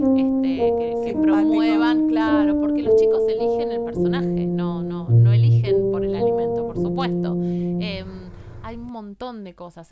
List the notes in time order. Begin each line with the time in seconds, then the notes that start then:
0.00 C4
0.58 A#3
1.13 D#4
2.26 D4
2.84 A3
3.38 A#3
3.95 F3
5.07 A#2
5.65 G3
6.18 A#3
6.75 F3